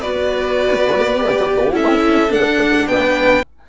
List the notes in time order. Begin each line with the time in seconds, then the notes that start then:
0.00 B3 F#4 B4 D5
1.16 G4
1.72 C#4 E4 A4 E5
2.28 D4 F#5
2.86 B3 B4 G5